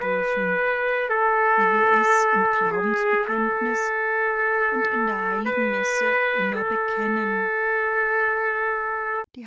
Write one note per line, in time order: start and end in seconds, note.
0.00 1.09 B4
1.09 2.71 A4
2.71 3.26 G#4
3.27 5.45 A4
5.45 6.54 B4
6.55 9.24 A4